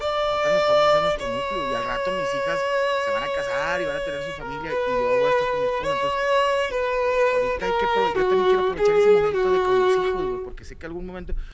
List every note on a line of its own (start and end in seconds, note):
0.00 1.17 D5
1.19 4.39 C#5
4.39 4.68 A#4
4.68 5.83 B4
5.83 6.70 C#5
6.70 7.58 B4
7.61 8.15 A#4
8.15 8.73 F#4
8.77 9.33 G#4
9.33 10.50 F#4